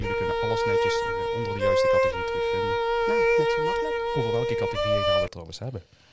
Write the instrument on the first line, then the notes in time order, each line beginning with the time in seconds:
violin
0.02 A#4
1.59 C5
2.11 A#4
4.74 D5